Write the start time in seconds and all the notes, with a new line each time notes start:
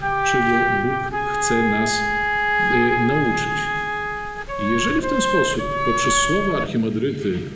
0.00 G4
1.11 G#4
4.47 C#5
5.02 C5
5.57 C#5